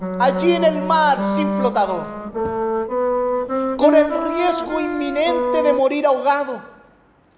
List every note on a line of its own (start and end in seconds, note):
0.00 1.16 F#3
1.16 1.72 G3
1.72 2.30 G#3
2.33 2.87 A3
2.87 3.46 B3
3.48 3.77 C4
3.79 4.09 D4
4.09 4.67 E4
4.67 5.24 F4
5.24 5.79 B3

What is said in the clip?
allí en el mar sin flotador, con el riesgo inminente de morir ahogado.